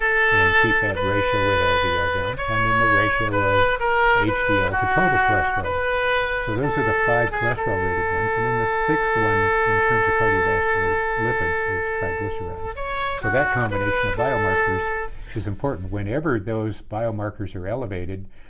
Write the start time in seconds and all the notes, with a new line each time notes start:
0.00 A4
0.95 B4
2.37 C#5
3.31 B4
3.79 A#4
4.27 B4
4.71 F#4
5.63 B4
6.62 A4
7.31 G#4
7.56 A4
12.75 C#5
13.21 F#4
13.70 B4
14.17 A4